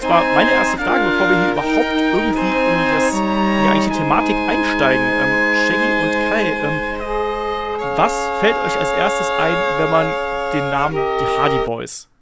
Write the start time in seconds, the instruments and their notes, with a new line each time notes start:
0.00 cello C4, saxophone D#4, violin C5, oboe G#5
0.77 cello D4, saxophone F4, violin A#4, oboe F5
1.55 cello D#4, saxophone D#4, oboe G5
2.34 cello C4, violin C5, oboe G#5
3.11 cello G3, violin C#5, oboe A#5
3.90 cello G#3, violin C5, oboe G#5
6.99 saxophone G#4, oboe D#5
7.78 cello C#4, violin C#5, oboe F5
10.88 saxophone G4, violin A#4
10.94 oboe D#5